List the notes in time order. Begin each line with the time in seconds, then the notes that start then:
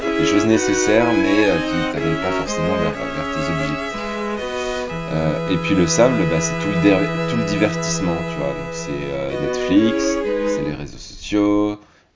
0.00 C#4 E4 G#4 E5
0.48 D#4 F#4 B4 F#5
0.97 E4 G#5
1.23 C#5
1.44 C4 D#4 D#5
1.69 F#5
1.94 C#4 E4 G#4 E5
2.21 F#4 A#4
2.45 G#3 G#4 C5 D#5
2.93 C#4 C#5 E5
3.91 G#3 B4
4.36 B3 F#4 D#5
4.87 E3 G#4 E5
9.28 B3 F#4 D#5
9.75 C#4 E4 G#4 C#5
10.24 G#3 D#4 B4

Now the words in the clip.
les choses nécessaires mais qui t'amènent pas forcément vers, vers tes objectifs. Et puis le sable, bah, c'est tout le, tout le divertissement, tu vois, donc c'est Netflix, c'est les réseaux sociaux,